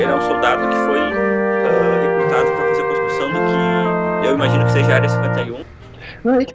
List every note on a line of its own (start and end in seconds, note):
0.00 0.56 A#3
0.00 0.55 D4
0.00 1.10 F4
0.00 2.18 D5
0.55 1.10 A3
0.55 1.10 C4
1.10 1.65 G3
1.10 3.29 A#3
1.10 3.28 G4
1.67 2.22 F3
2.18 3.30 D#3
2.18 4.36 C5
3.29 4.36 F3
3.29 4.38 A3
3.29 3.84 F4
3.84 4.37 D#4
4.36 5.45 A#2
4.36 5.49 F3
4.36 5.47 D4
4.36 5.49 A#4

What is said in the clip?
era um soldado que foi uh, recrutado para fazer a construção do que eu imagino que seja a Área 51. Não, é que